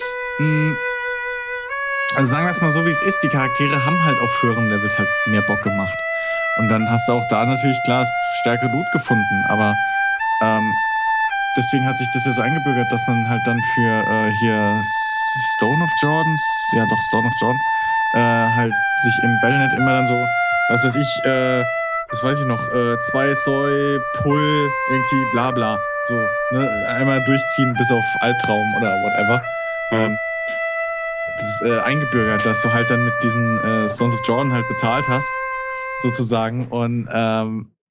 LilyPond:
\new Staff \with { instrumentName = "trumpet" } { \time 4/4 \tempo 4 = 53 b'4. cis''8 d''4 cis''4 | d''4 e''4 f''2 | g''4 a''4 g''2 | a''1~ |
a''8 g''4 f''4 e''4 d''8~ | d''4. c''4 d''4 e''8~ | e''8 g''4 f''8 e''2 | d''2 c''2 | }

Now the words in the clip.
mh, hm, also sagen wir es mal so, wie es ist, die Charaktere haben halt auf höheren Levels halt mehr Bock gemacht. Und dann hast du auch da natürlich klar stärkere Loot gefunden, aber ähm, deswegen hat sich das ja so eingebürgert, dass man halt dann für äh, hier Stone of Jordans, ja doch Stone of Jordan, äh, halt sich im Bellnet immer dann so, was weiß ich, äh, das weiß ich noch, äh, zwei Soy, Pull, irgendwie bla bla. So, ne, einmal durchziehen bis auf Albtraum oder whatever. Ja. Ähm, das ist äh, eingebürgert, dass du halt dann mit diesen äh, Stones of Jordan halt bezahlt hast, sozusagen. Und ähm,